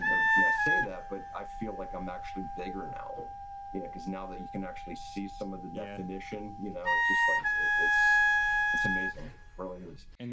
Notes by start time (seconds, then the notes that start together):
0.00 A5
0.56 G#5
0.85 G5
6.84 A#5
7.42 G#5